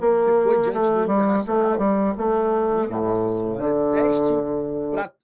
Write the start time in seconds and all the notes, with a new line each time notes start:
0.00 A#3
0.73 A3
1.06 G3
1.46 A3
1.77 G3
2.17 A3
2.88 A2
3.58 D3